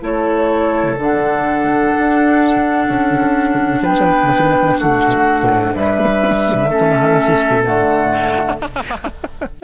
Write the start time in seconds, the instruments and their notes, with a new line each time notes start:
0.00 bassoon A3, clarinet E4, oboe A4, flute C#5
0.98 bassoon D3, clarinet D4, flute F#5
1.98 bassoon D4
2.87 bassoon C#4
3.82 bassoon B3, oboe B4, flute G5
4.77 bassoon A3, oboe F#4, flute F#5
5.74 bassoon G3, oboe B4, flute E5
6.68 bassoon A3, clarinet C#4, oboe A4
7.63 bassoon D3, clarinet A3, flute F#5